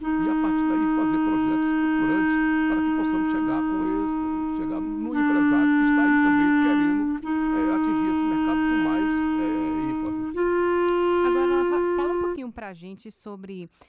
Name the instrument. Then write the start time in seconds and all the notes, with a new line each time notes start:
clarinet
0.00 D#4
5.12 D4
7.22 D#4
10.34 F4